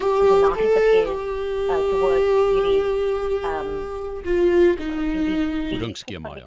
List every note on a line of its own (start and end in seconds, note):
0.00 0.52 G4
0.55 1.05 A4
1.05 4.24 G4
4.24 4.77 F4
4.78 5.84 D#4